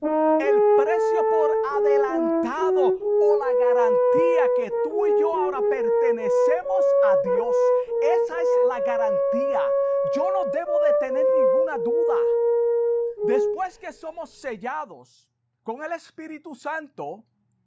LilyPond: \new Staff \with { instrumentName = "horn" } { \time 4/4 \tempo 4 = 141 dis'4 gis'4 a'2 | gis'4 e'4 fis'4 gis'4 | b'2. ais'8 gis'8~ | gis'8 fis'8 gis'8 ais'4 b'4 cis''8~ |
cis''4 b'16 ais'16 b'4 ais'4 b'8~ | b'8 cis''2.~ cis''8~ | cis''4 d''4 c''4. ais'8~ | ais'2. gis'4 | }